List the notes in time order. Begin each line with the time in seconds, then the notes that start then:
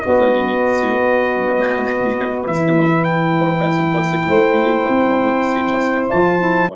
0.00 B3 F#4 B4 D#5
2.46 E3 E4 E5
3.04 G5
4.28 A3 C5
4.88 C4
6.10 F3 F4 A5
6.38 E4